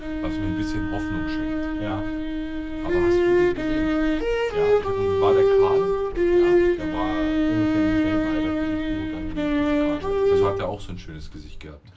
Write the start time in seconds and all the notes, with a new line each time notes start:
0.00 D#4
2.89 F4
3.57 D#4
4.20 A#4
4.50 G#4
4.83 G4
6.16 F4
6.78 D#4
9.35 D4
10.01 G4